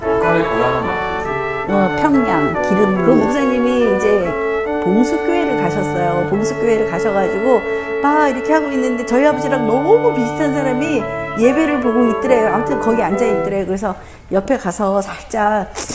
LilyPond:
<<
  \new Staff \with { instrumentName = "trumpet" } { \time 4/4 \tempo 4 = 142 a'8 b'8 cis''4 d''4 e''4 | fis''4 e''4 d''4 cis''4~ | cis''4 d''4 e''4 fis''4~ | fis''2. e''4~ |
e''1~ | e''2 fis''2~ | fis''2 e''4 d''4 | cis''4 d''4 b'4 e''4 | }
  \new Staff \with { instrumentName = "horn" } { \time 4/4 e'4 a'2.~ | a'4. g'8 fis'4 g'4 | fis'2 a'2~ | a'1~ |
a'1~ | a'1~ | a'2.~ a'8 b'8 | a'2. g'4 | }
  \new Staff \with { instrumentName = "trombone" } { \time 4/4 cis'8 d'8 e'4 fis'4 g'4 | fis'8 d'8 cis'4 d'4 e'8 d'8 | cis'4 b4 cis'4 d'4~ | d'2. cis'4~ |
cis'1~ | cis'2 d'2~ | d'2 e'4 fis'4 | e'4 d'2 b4 | }
  \new Staff \with { instrumentName = "tuba" } { \time 4/4 a2 fis4 cis4 | d4 a4 b2 | ais4 b4 a4 d'4~ | d'4 d2 a4~ |
a1~ | a2 d2~ | d4 d'4 cis'4 b4 | a8 g8 fis8 d8 g8 fis8 g8 e8 | }
>>